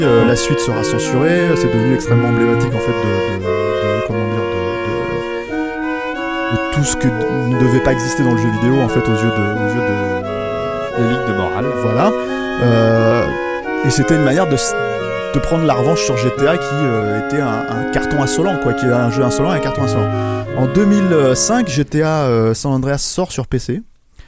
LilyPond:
<<
  \new Staff \with { instrumentName = "clarinet" } { \time 4/4 \tempo 4 = 88 cis''4 c''2 ais'4 | cis''4 dis''4 cis''2 | fis''2. gis''4~ | gis''4 fis''2 e''4 |
fis''4 dis''4 gis''2 | fis''4 f''4 dis''2 | f''2 fis''4 f''4 | dis''2 cis''2 | }
  \new Staff \with { instrumentName = "violin" } { \time 4/4 c''8 ais'4. a'4 f'4 | ais'4 c''4 ais'2~ | ais'8 b'8 cis''4 b'2~ | b'8 cis''16 dis''16 cis''4 b'4 cis''4~ |
cis''4 b'4 dis''4 cis''8 b'8 | ais'8 c''8 cis''2 c''4 | cis''4 gis'2.~ | gis'8 ais'8 gis'8 fis'8 f'2 | }
  \new Staff \with { instrumentName = "clarinet" } { \time 4/4 cis'8 f'8 fis'8 c'8 f'8 dis'8 cis'4 | f'4 fis'4 f'2 | dis'4 e'4 dis'4 e'4~ | e'2 dis'4 gis'4 |
fis'2. f'4 | fis'8 gis'8 ais'2 gis'4~ | gis'4 cis'4 dis'4 cis'4~ | cis'4 c'4 gis2 | }
  \new Staff \with { instrumentName = "tuba" } { \time 4/4 ais4 dis4 f4 ais,4 | ais4 a4 ais2 | dis'4 cis'4 b8 a8 gis8 fis8 | e4 a4 b2 |
ais4 b4 c'4 cis'4 | dis'4 ais8 gis8 fis4 gis4 | cis4 cis'4 c'4 cis'4 | gis4 gis,4 cis2 | }
>>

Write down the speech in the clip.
Euh, La suite sera censurée. C'est devenu extrêmement emblématique en fait de, de, de comment dire, de, de de tout ce que ne devait pas exister dans le jeu vidéo en fait aux yeux de, aux yeux de, Des ligues de morale. voilà. Euh, et c'était une manière de, de prendre la revanche sur GTA qui euh, était un, un carton insolent, quoi, qui est un jeu insolent et un carton insolent. En 2005, GTA euh, San Andreas sort sur PC